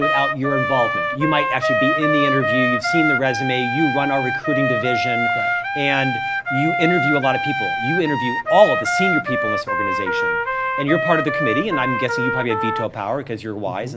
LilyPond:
\new Staff \with { instrumentName = "trumpet" } { \time 4/4 \tempo 4 = 149 dis''4 d''2 c''4 | dis''4 d''4 dis''4 f''4 | g''2. dis''4 | f''2 g''2 |
f''2 g''2 | ais''4 dis''4 f''4 d''4 | c''4 ais'4 c''4 dis''4 | d''4 c''4 ais'4 a'4 | }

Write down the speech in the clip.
without your involvement. You might actually be in the interview, you've seen the resume, you run our recruiting division, Correct. and you interview a lot of people. You interview all of the senior people in this organization. And you're part of the committee, and I'm guessing you probably have veto power because you're wise mm-hmm.